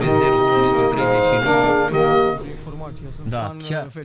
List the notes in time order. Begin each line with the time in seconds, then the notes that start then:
0.00 D#3 D#4 G4 D#5
0.49 C4
0.72 A#3
0.94 G#3 C5 F5
1.42 A#3 D4 A#4
1.65 G#4
1.90 D#3 A#3 G4 D#5